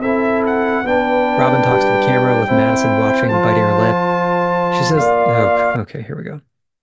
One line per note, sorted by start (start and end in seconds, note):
0.00 0.82 C4
0.00 0.84 E4
0.00 0.83 A4
0.00 0.42 E5
0.46 0.86 F#5
0.84 1.66 B3
0.84 2.47 D4
0.84 2.47 B4
0.84 3.28 G5
1.68 2.49 G3
2.47 3.29 C4
2.47 3.29 E4
2.47 4.93 C5
3.28 4.93 F3
3.28 5.76 F4
3.28 4.92 A5
4.96 5.76 A#3
4.96 5.76 D5
4.96 5.76 F5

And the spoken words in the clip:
Robyn talks to the camera with Madison watching, biting her lip. She says, Oh, okay, here we go.